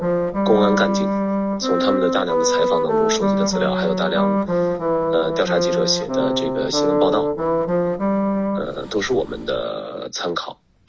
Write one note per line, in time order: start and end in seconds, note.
0.00 0.32 F3
0.32 1.60 G3
1.60 2.24 C4
2.26 2.86 B3
2.86 3.18 A3
3.19 3.50 G3
3.50 4.13 F#3
4.13 4.45 G3
4.46 4.78 F3
4.78 5.42 E3
5.46 6.06 F3
6.06 6.70 C3
6.71 7.34 D3
7.36 7.66 E3
7.66 7.98 F3
7.98 8.62 G3